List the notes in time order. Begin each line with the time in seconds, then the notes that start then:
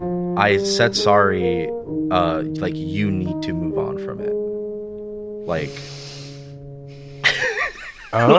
0.00 F3
0.47 G3
0.96 G#3
1.40 A#3
1.87 D#3
3.25 D#4
3.70 G3
4.17 G#3
5.56 C#3